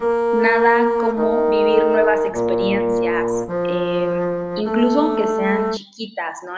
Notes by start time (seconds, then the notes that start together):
0.00 A#3
1.15 D#3
2.31 A#2
3.47 F3
4.64 A3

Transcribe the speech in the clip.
nada como vivir nuevas experiencias, eh, incluso aunque sean chiquitas, ¿no?